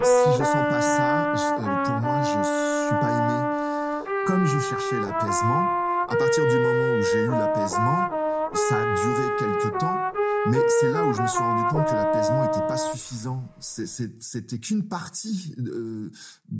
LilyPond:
\new Staff \with { instrumentName = "trombone" } { \time 4/4 \tempo 4 = 148 b4 d'2. | cis'4 d'2.~ | d'2 g'2~ | g'8 e'8 f'2 ais'4~ |
ais'2 dis'4 f'4 | dis'4 gis'2. | fis'4 gis'4 ais'4 gis'8 fis'8 | f'4 dis'2. | }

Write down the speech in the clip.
Si je sens pas ça, euh, pour moi, je suis pas aimé. Comme je cherchais l'apaisement, à partir du moment où j'ai eu l'apaisement, ça a duré quelques temps, mais c'est là où je me suis rendu compte que l'apaisement n'était pas suffisant. C'était qu'une partie de,